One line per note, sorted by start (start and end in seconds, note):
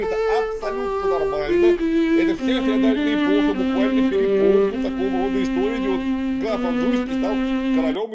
0.02 0.60 A4
0.61 1.47 G4
1.47 1.77 F4
1.79 2.37 E4
2.39 2.95 C4
2.95 3.54 D4
3.54 4.12 C4
4.12 4.71 G3
4.74 6.48 C4
6.48 7.06 B3
7.07 7.95 C4